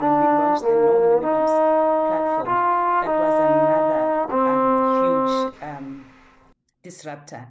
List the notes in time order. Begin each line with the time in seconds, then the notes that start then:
0.00 D4
0.61 A#3
1.22 D#4
2.45 F4
3.06 D#4
4.30 C4